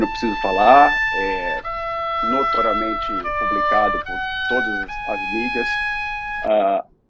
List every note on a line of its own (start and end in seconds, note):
0.00 1.62 A5
1.63 3.23 E5
3.23 4.04 D5
4.05 4.86 F#5
4.88 6.48 G#5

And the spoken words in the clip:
não preciso falar, é notoriamente publicado por todas as, as mídias, uh,